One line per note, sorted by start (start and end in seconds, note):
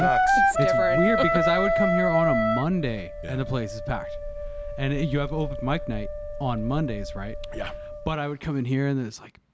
0.00 0.26 F#5
0.26 0.53 G5
0.54 2.63 E5
2.63 8.16 D5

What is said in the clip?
Sucks. It's It's different. weird because I would come here on a Monday and the place is packed, and you have open mic night on Mondays, right? Yeah. But I would come in here and there's like